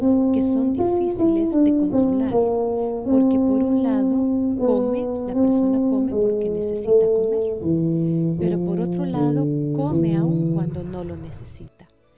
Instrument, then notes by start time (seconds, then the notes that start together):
tuba
0.00 C4
0.78 F4
1.18 E4
1.51 D4
1.92 C4
2.31 A#3
3.05 C4
4.59 B3
5.34 C4
6.11 G#3
6.85 A3
7.61 E3
8.38 F3
9.12 D3
9.90 E3